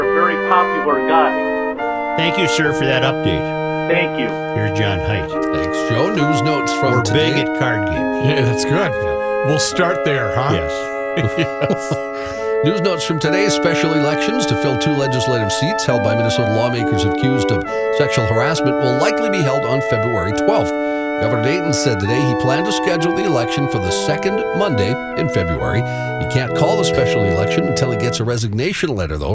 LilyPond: <<
  \new Staff \with { instrumentName = "trumpet" } { \time 4/4 \tempo 4 = 68 d''4 dis''4 f''4 g''4~ | g''2 dis''4 f''4 | fis''4 gis''2 e''4~ | e''2. fis''4 |
g''4 a''4 g''4 fis''4 | e''4 fis''4 e''4 fis''4~ | fis''4 a''4 g''2 | fis''8 e''8 fis''4 e''2 | }
  \new Staff \with { instrumentName = "horn" } { \time 4/4 b'4 g'8 a'8 ais'2~ | ais'1~ | ais'4 gis'4 c''4 cis''4~ | cis''2. d''4~ |
d''4 e''4 d''4 a'8 b'8 | cis''4 d''4 e''4 d''4~ | d''4 b'2.~ | b'4. a'8 gis'2 | }
  \new Staff \with { instrumentName = "trombone" } { \time 4/4 g'8 f'8 dis'4 d'4 dis'4~ | dis'2 g'4 f'4 | dis'2 gis'2~ | gis'2 a'2~ |
a'2 d'8 e'8 fis'8 g'8 | a'1~ | a'4 fis'2 e'4~ | e'4 dis'4 b2 | }
  \new Staff \with { instrumentName = "tuba" } { \time 4/4 g4 c'4 ais4 dis4~ | dis2 dis'4 d'4 | dis'4 c'4 gis4 cis'4~ | cis'2 a4 d'4~ |
d'4 cis'4 b4 d'4 | a4 d'4 cis'4 d'4~ | d'4 dis'4 e'4 g8 a8 | b4 b,4 e2 | }
>>